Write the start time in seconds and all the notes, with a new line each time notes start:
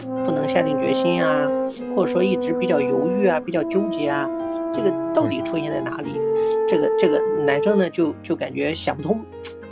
0.00 C4
1.76 B3
3.51 E4
6.12 A4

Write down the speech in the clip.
不能下定决心啊，或者说一直比较犹豫啊，比较纠结啊？这个到底出现在哪里？这个这个男生呢，就就感觉想不通。